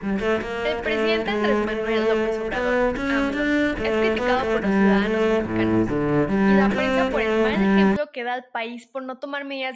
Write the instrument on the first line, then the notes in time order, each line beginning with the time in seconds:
cello
0.02 G3
0.19 A3
0.41 A#3
0.84 A3
1.26 G#3
1.67 A3
2.53 B3
2.96 C#4
3.33 D4
3.78 A3
4.17 B3
4.41 A3
4.62 G3
5.03 A3
5.45 A2
5.89 D3
6.28 G3
6.74 C4
7.11 A3
7.55 G3